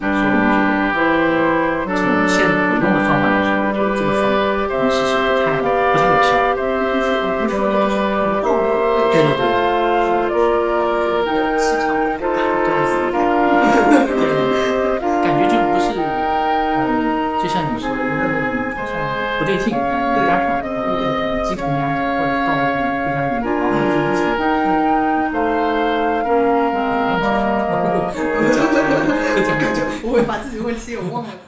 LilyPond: <<
  \new Staff \with { instrumentName = "flute" } { \time 4/4 \tempo 4 = 64 b'4 c''4 d''4 b'4 | d''4 e''4 f''4 e''4 | d''4 e''4 f''4 d''4 | g''4 c''4 f''4 dis''4 |
f''4 g''4 ais''4 gis''4~ | gis''4 f''4 dis''4 f''4~ | f''4 gis''4 g''4 f''4~ | f''4 dis''4 cis''4 c''4 | }
  \new Staff \with { instrumentName = "oboe" } { \time 4/4 g'2 a'4 g'4 | b'4 c''4 d''4 c''4 | b'4 c''2 ais'4~ | ais'4 a'4 ais'4 c''4 |
ais'2. gis'4 | c''4 cis''4 dis''4 cis''4~ | cis''4 ais'2 c''4 | ais'2 gis'8 g'8 gis'4 | }
  \new Staff \with { instrumentName = "clarinet" } { \time 4/4 d'4 e'4 d'2 | g'1~ | g'2 f'2 | dis'4 f'2 g'4 |
f'4 dis'2. | gis'1~ | gis'4 f'4 dis'2 | cis'8 c'8 ais4 dis'2 | }
  \new Staff \with { instrumentName = "bassoon" } { \time 4/4 g4 e4 fis4 g4~ | g4 c'4 b4 c'4 | g4 ais4 a4 ais4 | dis4 dis'4 d'4 c'4 |
d'4 dis'2 c'4 | gis4 cis'4 c'4 cis'4~ | cis'4 d'4 dis'4 a4 | ais8 gis8 g8 f8 dis4 gis4 | }
>>